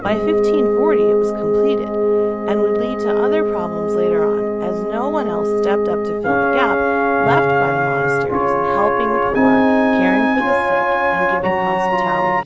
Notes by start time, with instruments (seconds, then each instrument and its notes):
0.00 tuba G#3, trombone C4, horn G#4, trumpet D#5
6.23 tuba C#4, trombone C#4, trumpet F5
7.24 tuba C#3
8.29 tuba C#4, trombone F4, trumpet C#5
9.34 tuba C4, trombone D#4, trumpet G#5
10.38 tuba C#4, trombone F4, horn C#5
11.42 tuba F#3, trombone F#4, trumpet A#5
11.91 trombone F4